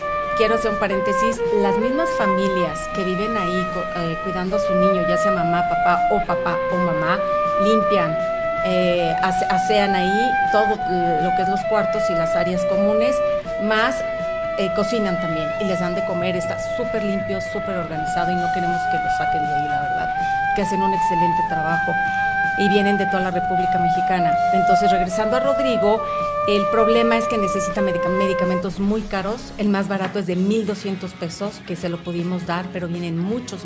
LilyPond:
\new Staff \with { instrumentName = "flute" } { \time 4/4 \tempo 4 = 67 d''4 c''8 ais'8 c''4 dis''4~ | dis''4 d''8 dis''8 f''4 c''4 | d''4 e''4 fis''4 g''4 | fis''4 e''4 d''4 e''4~ |
e''1 | fis''2~ fis''8 g''8 a''4 | g''2 fis''4 f''4 | e''4 d''2 c''4 | }